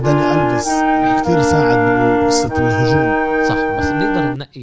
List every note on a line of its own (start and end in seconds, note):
0.00 0.64 D4
0.00 0.62 F4
0.00 4.36 A#4
0.00 0.64 G#5
0.64 1.27 D#4
0.64 1.24 D#4
0.64 1.24 G5
1.24 2.46 A#3
1.24 2.49 D4
1.24 2.49 F5
2.46 4.34 D#3
2.46 3.74 D#4
2.46 4.36 G5
3.75 4.36 D4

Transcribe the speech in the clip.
داني ألفيس اللي كتير ساعد بقصه الهجوم. صح بس بنقدر ننقي